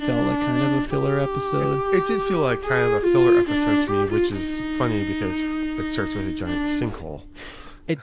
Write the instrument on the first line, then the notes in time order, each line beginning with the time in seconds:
viola
0.00 D4
0.90 G4
2.62 G#4
3.03 F4
3.46 D4
3.87 G4
4.09 F4
4.33 D#4
6.45 D4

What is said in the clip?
felt like kind of a filler episode. It did feel like kind of a filler episode to me, which is funny because it starts with a giant sinkhole. It